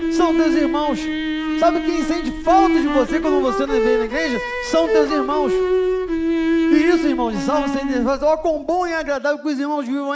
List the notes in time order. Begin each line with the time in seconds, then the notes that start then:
0.00 E4
0.81 D#4
2.44 E4
2.85 D4
3.08 E4
3.23 F#4
3.46 G4
3.67 A4
4.10 B4
4.86 A4
5.08 G4
5.30 F#4
6.08 E4
7.31 C#4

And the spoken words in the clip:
São teus irmãos. Sabe quem sente falta de você quando você não vem na igreja? São teus irmãos. E isso, irmãos, de Salmo 119, ó, quão bom e agradável que os irmãos vivam